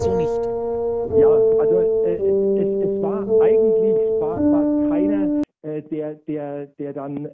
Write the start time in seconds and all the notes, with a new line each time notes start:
0.00 A#3
1.09 A3
2.18 G3
3.26 A3
4.36 D4